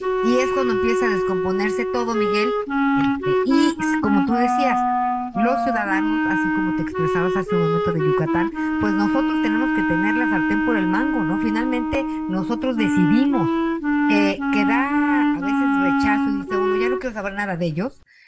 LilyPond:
\new Staff \with { instrumentName = "clarinet" } { \time 4/4 \tempo 4 = 113 fis'1 | gis'4 cis'4 fis'8 e'8 dis'8 cis'8 | b2 ais4 dis'4~ | dis'4 fis'4 gis'4 fis'8 e'8 |
dis'1~ | dis'1 | d'4 e'4 d'4 cis'4 | d'4 cis'2 fis'4 | }